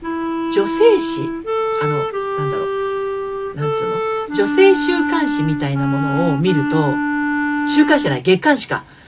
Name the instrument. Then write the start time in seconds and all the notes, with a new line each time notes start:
clarinet
0.02 E4
1.44 A4
2.11 G4
3.59 A4
4.28 D4
5.71 C#4
6.43 D4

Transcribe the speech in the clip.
女性誌あのなんだろう。なんつうの？女性週刊誌みたいなものを見ると週刊誌じゃない月刊誌か。